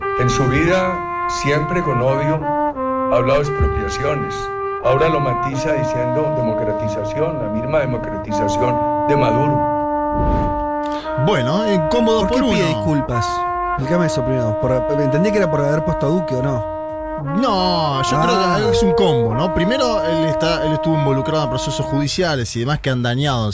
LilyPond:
\new Staff \with { instrumentName = "trombone" } { \time 4/4 \tempo 4 = 87 g'4 f'2 dis'8 d'8 | c'4 g'2 f'4 | dis'1 | d'1 |
dis'2. f'4 | dis'1~ | dis'4 cis'8 dis'8 f'4 ais4 | dis'1 | }